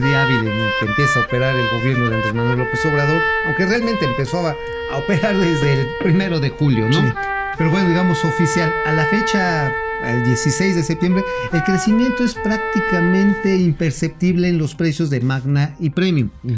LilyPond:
\new Staff \with { instrumentName = "oboe" } { \time 4/4 \tempo 4 = 141 ais'4 c''4 d''4 c''4~ | c''8 d''8 c''8 ais'8 a'2~ | a'4 c''4 ais'2~ | ais'2.~ ais'8. a'16~ |
a'8. g'4 a'2~ a'16~ | a'1~ | a'2 b'4 fis'4 | b'4 a'2. | }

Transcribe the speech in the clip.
día hábil en el que empieza a operar el gobierno de Andrés Manuel López Obrador, aunque realmente empezó a, a operar desde el primero de julio, ¿no? Sí. Pero bueno, digamos oficial, a la fecha, el 16 de septiembre, el crecimiento es prácticamente imperceptible en los precios de Magna y Premium.